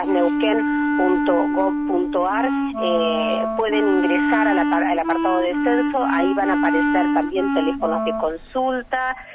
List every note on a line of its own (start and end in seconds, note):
0.00 2.29 D4
2.29 2.72 C#4
2.72 3.63 A3
3.68 5.01 D4
5.01 5.46 E4
5.48 5.94 D4
5.95 6.40 C#4
6.40 7.31 D4
7.32 7.78 C#4
7.78 8.23 A3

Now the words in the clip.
estadísticasneuquén.gov.ar eh, pueden ingresar al, apartado de censo, ahí van a aparecer también teléfonos de consulta,